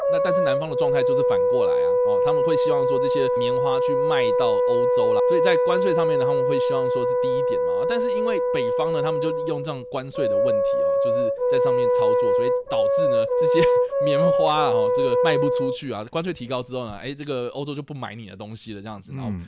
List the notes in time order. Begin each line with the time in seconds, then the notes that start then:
0.00 C#5
0.65 B4
10.13 C#5
11.37 B4
12.66 C#5
13.27 B4
13.89 C#5
14.54 B4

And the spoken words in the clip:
那但是南方的状态就是反过来啊，哦，他们会希望说这些棉花去卖到欧洲啦，所以在关税上面呢，他们会希望说是低一点嘛。但是因为北方呢，他们就利用这样关税的问题哦，就是在上面操作，所以导致呢 这些棉花啊，这个卖不出去啊。关税提高之后呢，哎，这个欧洲就不买你的东西了，这样子，然后